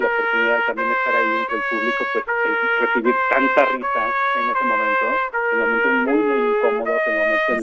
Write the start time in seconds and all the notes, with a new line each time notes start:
0.00 A#4
0.76 C5
1.48 C#5
2.27 A#4
3.04 C5
3.81 C#5
4.54 C5
5.33 A#4
6.06 G#4
6.85 D#5